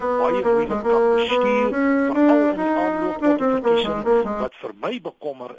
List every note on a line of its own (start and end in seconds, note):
0.00 0.42 B3
0.43 0.64 A#3
0.69 0.83 G#3
0.83 1.25 A#3
1.28 1.70 B3
1.70 2.12 C#4
2.13 2.55 D4
2.56 3.19 D#4
3.20 3.38 D4
3.38 3.60 C4
3.63 3.82 A#3
3.82 4.03 G#3
4.03 4.24 A#3
4.24 4.45 G#3